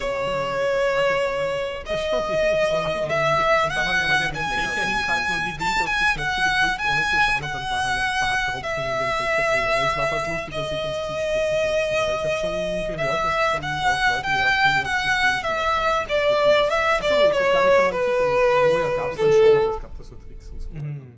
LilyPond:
\new Staff \with { instrumentName = "violin" } { \time 4/4 \tempo 4 = 97 cis''2. dis''4~ | dis''4 e''4 fis''4 gis''4~ | gis''4 a''8 gis''8 fis''4 gis''4 | fis''2 e''2~ |
e''4 dis''2.~ | dis''4 e''4 fis''4 g''4 | fis''4 e''4 d''4 e''8 d''8 | cis''4 b'2 a'4 | }